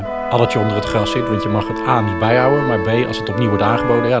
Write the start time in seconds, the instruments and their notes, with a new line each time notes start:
0.00 bassoon G#3, clarinet B3, oboe B4, flute E5
0.82 clarinet E4, flute D5
1.65 bassoon A3, oboe A4, flute C#5
3.28 bassoon B3, clarinet D4, flute D5
3.70 oboe G#4